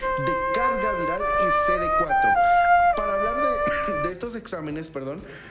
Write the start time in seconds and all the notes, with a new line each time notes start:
0.01 C5
1.18 D5
1.76 D#5
2.09 G5
2.35 F5
2.93 D5